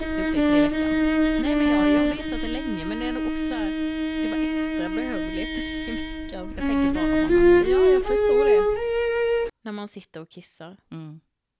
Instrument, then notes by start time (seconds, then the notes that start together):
viola
0.00 D#4
0.35 D4
0.71 D#4
1.44 D4
2.18 D#4
6.59 C#4
6.94 D#4
7.29 F4
7.64 F#4
8.04 G#4
8.76 A#4